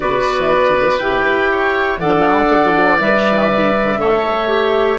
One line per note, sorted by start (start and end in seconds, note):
0.00 0.99 B3
0.00 0.99 F#4
0.00 1.51 B4
0.00 0.98 D5
0.98 1.99 E4
0.98 1.99 G4
0.98 1.98 G5
1.51 2.00 C#5
1.99 3.00 D4
1.99 2.99 A4
1.99 4.00 D5
1.99 2.99 F#5
2.99 4.00 G3
2.99 3.98 B4
2.99 4.97 E5
3.98 4.97 A3
3.98 4.47 A4
3.98 4.97 C#5
4.47 4.97 G4